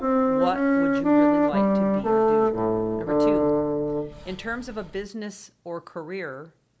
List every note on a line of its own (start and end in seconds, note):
0.00 0.51 C4
0.52 1.02 C#4
1.02 1.52 D4
1.52 2.02 G3
2.02 2.52 A3
2.52 3.03 A2
3.05 4.07 D3